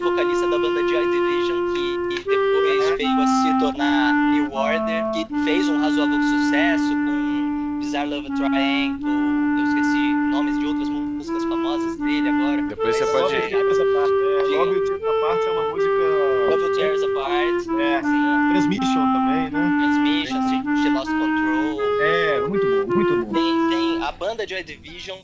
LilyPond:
\new Staff \with { instrumentName = "clarinet" } { \time 4/4 \tempo 4 = 80 f'2. g'4 | c'4 d'4 a4 d'4~ | d'2. cis'4 | d'2. e'4 |
d'4 a'4 g'2 | a'4 g'2 f'8 e'8 | d'4 c'4 d'4 c'8 d'8 | dis'4 gis'4 g'8 f'8 e'4 | }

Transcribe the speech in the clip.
vocalista da banda Joy Division, que e depois Uhum. veio a se tornar New Order, que fez um razoável sucesso com Bizarre Love Triangle, eu esqueci nomes de outras músicas famosas dele agora. Depois você pode- é, Love You Tears Apart. É, Diga. Love Tears Apart é uma música. Love You Tears Apart, É, é. Transmission também, né? Transmission, Tem She, She Lost Control. É, muito bom, muito bom. Tem, tem a banda Joy Division